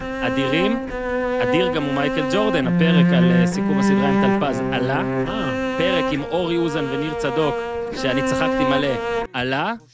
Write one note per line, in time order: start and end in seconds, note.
0.00 0.87 C4
0.90 1.77 B3
1.77 2.64 C4
2.64 3.52 F3
3.54 4.42 G3
4.42 5.27 C3
5.27 6.15 C4
6.15 7.92 A#3
7.96 8.84 C4
8.84 9.26 A#3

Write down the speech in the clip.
אדירים. אדיר גם הוא מייקל ג'ורדן, הפרק על אה, סיכום הסדרה עם טלפז עלה. אה, פרק עם אורי אוזן וניר צדוק, שאני צחקתי מלא, עלה,